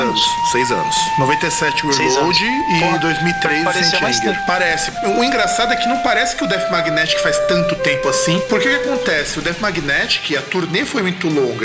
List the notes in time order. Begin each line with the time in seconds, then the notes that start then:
0.00 A#5
0.68 A5
1.39 A#5
2.46 A5
2.80 G5
4.93 F5
6.35 E5
7.06 D5
7.77 C5
8.46 B4